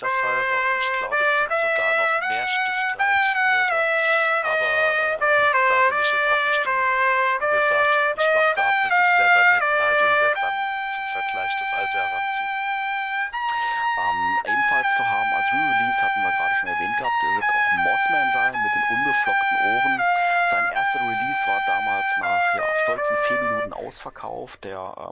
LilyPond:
\new Staff \with { instrumentName = "trumpet" } { \time 4/4 \tempo 4 = 81 c''4. d''8 e''4 fis''4 | g''8 fis''8 e''4 dis''4 d''8 c''8 | d''4 c''4 d''4 dis''8 g''8 | f''4 d''4 g''2~ |
g''2 ais''4. gis''8 | g''2~ g''8 gis''8 ais''8 gis''8 | g''4 gis''4 g''4 f''4 | g''2 f''8 dis''8 d''4 | }